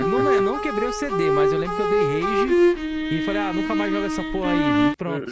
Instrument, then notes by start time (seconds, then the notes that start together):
viola
0.00 G4
0.53 G#4
1.09 G4
1.65 G#4
2.21 G4
2.47 F4
2.75 D#4
4.43 D4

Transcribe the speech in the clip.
Não, le- não quebrei o CD, mas eu lembro que eu dei rage e falei, ah, nunca mais joga essa porra aí. E pronto.